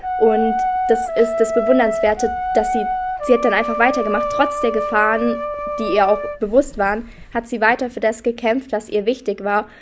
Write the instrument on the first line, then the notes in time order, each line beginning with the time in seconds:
flute
0.00 F#5
1.06 E5
2.14 F#5
3.19 D5